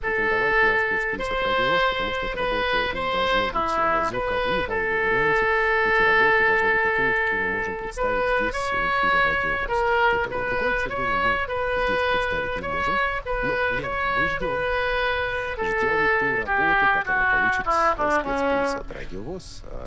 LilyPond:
\new Staff \with { instrumentName = "oboe" } { \time 4/4 \tempo 4 = 102 a'2 c''2 | b'4 c''4 e'4 b'4 | a'1~ | a'4. b'4 cis''4.~ |
cis''8 ais'4 b'4 cis''4 b'8~ | b'4. cis''4 b'4 cis''8~ | cis''8 b'2 a'4. | g'4 fis'4 e'8 d'8 cis'4 | }